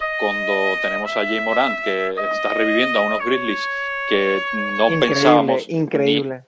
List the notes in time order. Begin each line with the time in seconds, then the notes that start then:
0.00 D#5
1.05 E5
2.16 D#5
3.19 C#5